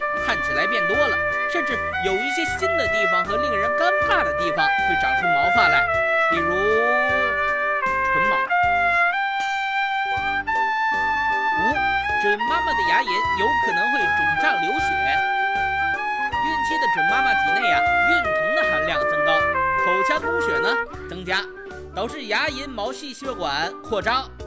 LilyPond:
\new Staff \with { instrumentName = "trumpet" } { \time 4/4 \tempo 4 = 92 d''2. fis''4 | e''4 d''2 g''4 | f''4 e''8. d''2~ d''16 | c''4 f''4 g''2 |
a''2 g''8 gis''8 ais''4 | b''8 ais''8 gis''4 g''2~ | g''8 gis''8 ais''4 g''4 f''4 | dis''4 d''4 c''4 ais'4 | }